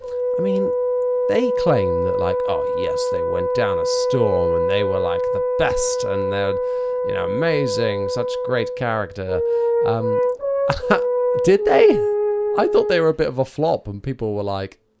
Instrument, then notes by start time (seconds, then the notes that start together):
horn
0.00 B4
9.27 A#4
9.99 B4
10.39 C#5
10.79 B4
11.55 G#4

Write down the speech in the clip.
I mean, they claim that like, oh yes, they went down a storm and they were like the best and they're, you know, amazing, such great character. Um, did they? I thought they were a bit of a flop, and people were like,